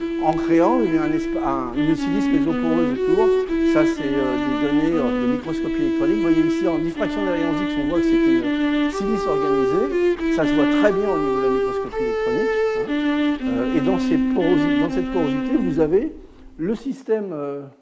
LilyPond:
\new Staff \with { instrumentName = "viola" } { \time 4/4 \tempo 4 = 121 e'2.~ e'8 d'8 | cis'4 b4 fis'4 e'4 | d'2 b4 e'4~ | e'2 d'2 |
e'4 d'4 g'2 | f'8 e'8 d'4 g'2 | a'2 d'4 c'4~ | c'4 d'4 c'2 | }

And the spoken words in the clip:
en créant une silice mésoporeuse autour. Ça, c'est euh, des données euh, de microscopie électronique. Vous voyez ici, en diffraction des rayons X, on voit que c'est une silice organisée. Ça se voit très bien au niveau de la microscopie électronique. Hein. Euh, et dans, cette porosité, vous avez le système,